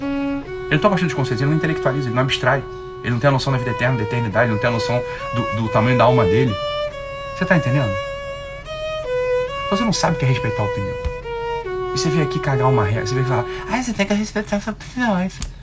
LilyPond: \new Staff \with { instrumentName = "violin" } { \time 4/4 \tempo 4 = 139 cis'4 fis'2.~ | fis'1 | b'4 ais'4 b'2 | cis''4 b'4 a'4 d''4 |
cis''1 | dis''4 b'4 cis''4 b'4~ | b'2 ais'4 fis'4~ | fis'4 gis'4 fis'2 | }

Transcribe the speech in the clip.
Ele não toma partido dos conceitos, ele não intelectualiza, ele não abstrai. Ele não tem a noção da vida eterna, da eternidade, ele não tem a noção do, do tamanho da alma dele. Você tá entendendo? Então você não sabe o que é respeitar a opinião. E você vem aqui cagar uma regra, você vem falar, ah, você tem que respeitar suas opiniões.